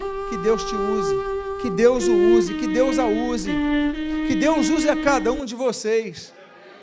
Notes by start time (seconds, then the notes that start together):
0.00 G4
1.99 F4
2.46 D#4
3.46 D4
3.93 D#4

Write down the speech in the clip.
que Deus te use, que Deus o use, que Deus a use, que Deus use a cada um de vocês,